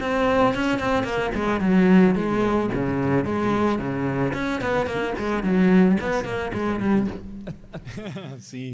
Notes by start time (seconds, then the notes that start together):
0.00 C4
0.54 C#4
0.79 C4
1.03 A#3
1.34 G#3
1.60 F#3
2.15 G#3
2.73 C#3
3.24 G#3
3.78 C#3
4.33 C#4
4.61 B3
4.86 A#3
5.18 G#3
5.43 F#3
6.00 B3
6.24 A#3
6.53 G#3
6.79 G3